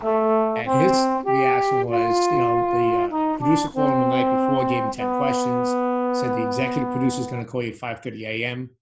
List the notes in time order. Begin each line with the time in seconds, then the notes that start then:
0.01 A3
0.64 C4
1.23 G4
1.86 F4
3.08 D#4
3.38 D4
3.72 C4
4.95 B3